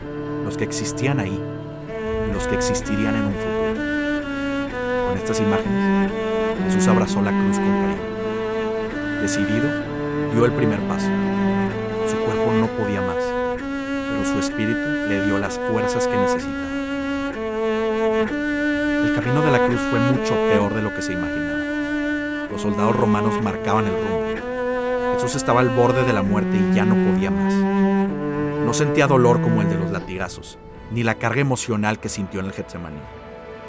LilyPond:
\new Staff \with { instrumentName = "cello" } { \time 4/4 \tempo 4 = 64 d2 a8 b8 cis'8 a8 | d'8 cis'8 b8 a8 g8 a8 fis8 g8~ | g8 a4 d'4 d4 g8~ | g8 a4 b4 cis'4 d'8~ |
d'8 b4 cis'4 a4 d'8~ | d'8 b8 cis'8 a8 d'2 | gis4 a4 b4 c'4 | fis4 g4 d4 e4 | }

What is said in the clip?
los que existían ahí y los que existirían en un futuro. Con estas imágenes, Jesús abrazó la cruz con cariño. Decidido, dio el primer paso. Su cuerpo no podía más, pero su espíritu le dio las fuerzas que necesitaba. El camino de la cruz fue mucho peor de lo que se imaginaba. Los soldados romanos marcaban el rumbo. Jesús estaba al borde de la muerte y ya no podía más. No sentía dolor como el de los latigazos, ni la carga emocional que sintió en el Getsemaní.